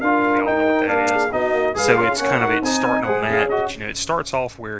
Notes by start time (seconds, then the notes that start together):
0.00 D4 F4 A#4 F5
0.43 D#4 G5
0.85 A#3 D4 F5
1.11 G#4
1.32 B3 D#4 F#4 D#5
1.52 A#3
1.74 G#3 G#4 B4 F5
1.95 C#4 F4 A#4
2.07 G#4
2.16 A#3 C#4 C#5 F#5
2.40 D#4 F#4 A#4
2.61 C4 D#4 D#5 G#5
3.02 G#3 G#4 C5 F#5
3.28 C#4 G#4 F5
3.48 F#4 D#5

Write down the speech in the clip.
and we all know what that is. So it's kind of it's starting on that, but you know it starts off where